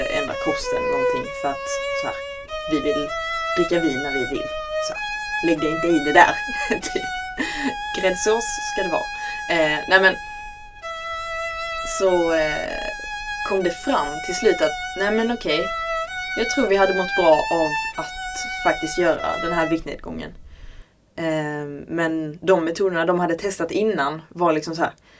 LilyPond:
\new Staff \with { instrumentName = "violin" } { \time 4/4 \tempo 4 = 97 dis''8 cis''8 b'4 cis''2 | dis''4 e''4 fis''4 dis''4 | gis''4 e''8 fis''8 gis''4 fis''4 | gis''1~ |
gis''4. e''2 fis''8~ | fis''8 gis''4. fis''2~ | fis''4 e''4 fis''4 g''4 | a''4 fis''2 e''4 | }